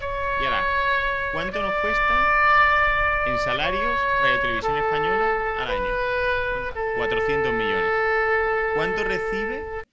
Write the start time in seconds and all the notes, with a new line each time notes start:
0.00 C#5
1.52 D5
3.62 C#5
4.62 A4
5.68 B4
6.75 A4